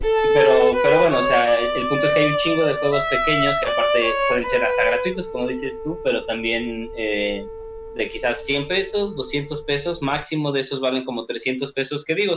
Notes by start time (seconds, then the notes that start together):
0.03 A4
0.72 B4
1.09 C#5
1.46 D5
2.92 E5
3.65 D5
4.02 C#5
4.42 B4
5.13 A4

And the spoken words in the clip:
Pero, pero bueno, o sea, el punto es que hay un chingo de juegos pequeños que aparte pueden ser hasta gratuitos, como dices tú, pero también eh, de quizás 100 pesos, 200 pesos, máximo de esos valen como 300 pesos, que digo,